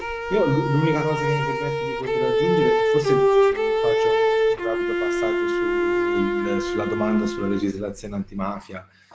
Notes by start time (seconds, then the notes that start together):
0.00 A#4
2.06 A4
3.04 G4
3.56 A4
4.58 F4